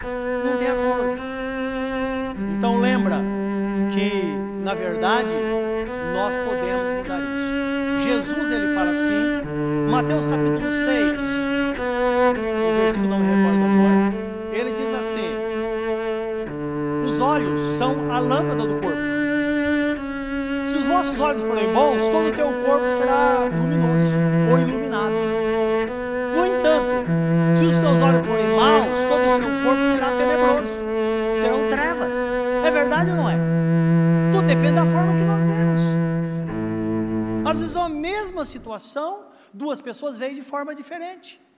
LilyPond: \new Staff \with { instrumentName = "cello" } { \time 4/4 \tempo 4 = 51 b4 c'4 g2 | a4 b4 cis'4 d'4 | d4 d'8 cis'8 b8 a8 g4 | a2 d2 |
d'4 cis'4 a4 b4 | e4 a4 b4 e4 | a8 b8 cis'8 b8 a4 b4 | e2. a,4 | }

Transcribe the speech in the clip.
Não tem acordo. Então lembra que, na verdade, nós podemos mudar isso. Jesus ele fala assim, Mateus capítulo 6, o versículo não me recordo agora, ele diz assim: os olhos são a lâmpada do corpo. Se os vossos olhos forem bons, todo o teu corpo será luminoso ou iluminado. No entanto, se os teus olhos forem maus, todo o seu corpo será tenebroso, serão trevas. É verdade ou não é? Tudo depende da forma que nós vemos. Às vezes, a mesma situação, duas pessoas veem de forma diferente.